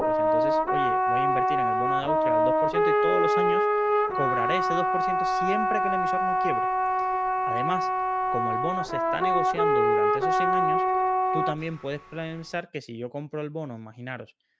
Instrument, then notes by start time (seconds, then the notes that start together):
trombone
0.00 D#4
0.66 F#4
2.06 D#4
2.73 G#4
4.10 F#4
8.88 E4
9.20 F#4
9.57 G#4
10.21 F#4